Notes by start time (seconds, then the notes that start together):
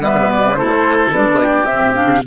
0.00 G3 B3 B4 E5
0.30 D5
0.54 A3 E4 A4 C5
1.10 B3 D4 D5
1.41 G4
1.64 C4 E5
1.94 D4 F5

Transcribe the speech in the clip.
not gonna mourn what happened? Like, mm-hmm. we're just